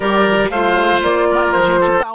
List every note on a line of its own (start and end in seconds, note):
0.00 0.50 G3
0.00 0.51 G4
0.00 0.50 A#4
0.00 0.49 D5
0.50 1.01 A3
0.50 2.03 F4
0.50 1.28 C5
0.50 1.01 F5
1.02 1.53 A#3
1.02 1.51 D5
1.29 1.80 A#4
1.51 2.03 F3
1.51 2.03 C5
1.80 2.03 A4